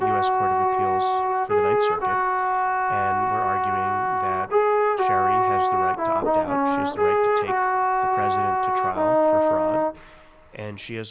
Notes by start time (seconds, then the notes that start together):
0.00 F#4
1.49 G#4
2.00 F#4
4.51 G#4
4.98 F#4
5.97 E4
6.24 D#4
6.46 C#4
6.96 G#4
7.47 F#4
8.95 D#4